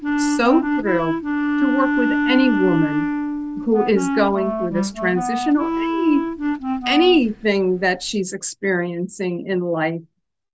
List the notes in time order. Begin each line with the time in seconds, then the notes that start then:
0.00 D4
0.41 C4
0.61 D4
0.82 E4
1.21 D4
3.69 B3
3.92 C#4
4.31 A3
4.69 G3
4.94 A3
5.12 B3
5.55 E4
6.36 D4
6.58 C4
6.78 B3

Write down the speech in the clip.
so thrilled to work with any woman who is going through this transition or any anything that she's experiencing in life